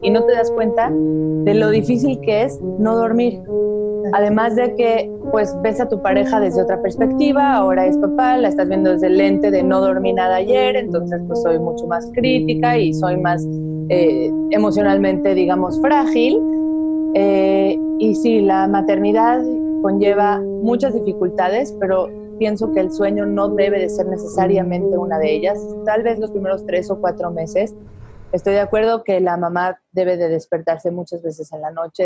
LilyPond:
\new Staff \with { instrumentName = "tuba" } { \time 4/4 \tempo 4 = 69 ais4 dis4 cis4 fis4 | gis2 cis'4 c'8 ais8 | c'4 d'4 dis'8 d'8 c'8 ais8 | gis8 f8 ais4 dis2 |
dis'4 d'4 dis'2~ | dis'2. g4 | gis2 dis'4 gis4 | f8 g8 gis2. | }